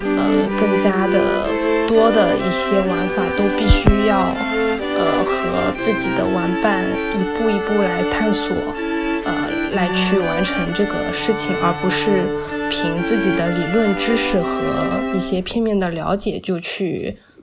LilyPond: <<
  \new Staff \with { instrumentName = "violin" } { \time 4/4 \tempo 4 = 125 g'8 a'8 b'4 g'4 c''4 | d''4 e''4 g''4. f''8 | e''4 f''4 d''4 e''8 f''8 | g''4 a''4. g''8 fis''4~ |
fis''2~ fis''16 a''4 fis''8 g''16~ | g''16 a''4 g''4 fis''4.~ fis''16~ | fis''2 a''4 g''4 | f''2 e''2 | }
  \new Staff \with { instrumentName = "violin" } { \time 4/4 d'4 g'4 b'4 a'4 | g'1~ | g'4 a'4 g'2 | c''8 ais'8 a'2.~ |
a'1~ | a'16 d''2 a'4.~ a'16~ | a'1~ | a'4 g'2. | }
  \new Staff \with { instrumentName = "viola" } { \time 4/4 b8 c'8 d'4 f'4 e'4 | d'4 c'4 d'8 c'8 d'4 | c'2 d'4 c'8 d'8 | e'2. d'4~ |
d'2~ d'16 e'4 d'8 e'16~ | e'16 fis'4 d'2~ d'8.~ | d'2. e'4 | d'2 c'2 | }
  \new Staff \with { instrumentName = "cello" } { \time 4/4 g2. a4 | b4 c'4 b2 | c'4 a4 b4 c'4 | c4 cis'2 d'4~ |
d'2~ d'16 cis'4 d'8.~ | d'16 fis4 b8 cis'8 d'4 d8.~ | d2 d'4 cis'4 | d'4 b4 c'2 | }
>>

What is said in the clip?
呃更加的多的一些玩法，都必须要呃和自己的玩伴一步一步来探索。呃，来去完成这个事情，而不是凭自己的理论知识和一些片面的了解就去